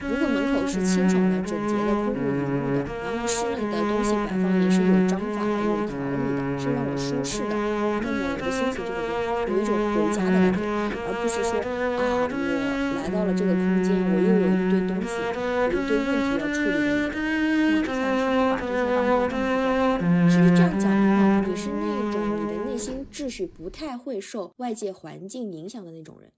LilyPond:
\new Staff \with { instrumentName = "cello" } { \time 4/4 \tempo 4 = 84 cis'4 fis4 gis4 cis4 | ais4 gis4 fis4~ fis16 gis8.~ | gis16 cis2 gis4 cis'8 c'16~ | c'16 ais4 gis4 fis8 gis8 ais8.~ |
ais16 b4 cis'4 fis4.~ fis16~ | fis4 ais8 b8 cis'4 d'4 | dis'4 c'4 b4 c'4 | f4 g4 gis2 | }